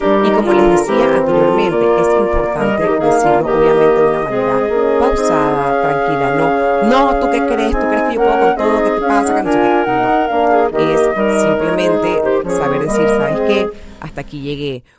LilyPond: <<
  \new Staff \with { instrumentName = "flute" } { \time 4/4 \tempo 4 = 140 ais'2. a'4 | d''2 dis''4 f''4 | dis''1~ | dis''4 f''2.~ |
f''4. fis''8 gis''4 fis''4 | dis''4 f''8 fis''8 gis''4 fis''4 | f''4 dis''2 cis''8 c''8 | ais'8 c''8 cis''4 dis''2 | }
  \new Staff \with { instrumentName = "clarinet" } { \time 4/4 g'4 f'4 g'4 f'4~ | f'2 ais'8 gis'16 g'16 gis'8 f'8 | g'2 gis'2~ | gis'1~ |
gis'2. ais'4 | gis'2 ais'2~ | ais'8 gis'8 g'4 ais'4. gis'8~ | gis'8 g'8 gis'4 ais'4 gis'4 | }
  \new Staff \with { instrumentName = "horn" } { \time 4/4 d'8 dis'8 f'4 c'2 | ais2~ ais8 dis'4 d'8 | ais2 c'4 cis'4 | dis'4 cis'2.~ |
cis'2 dis'4 cis'4 | dis'4 cis'8 dis'8 f'4 dis'4 | d'4 ais4 dis'2~ | dis'4 cis'8 c'8 ais4 c'4 | }
  \new Staff \with { instrumentName = "bassoon" } { \time 4/4 g4 d4 e4 f4 | ais2 g8 f16 dis16 ais4 | dis2 gis4 ais4 | c'4 cis'2 cis4~ |
cis4 cis'4 c'4 ais4 | c'4 cis'4 d'4 dis'4 | ais4 dis4 g4 gis4 | dis4 f4 g4 gis4 | }
>>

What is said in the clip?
Y como les decía anteriormente, es importante decirlo obviamente de una manera pausada, tranquila. No, no, ¿tú qué crees? ¿Tú crees que yo puedo con todo? ¿Qué te pasa? Que no sé qué. No. Es simplemente saber decir, ¿sabes qué? Hasta aquí llegué.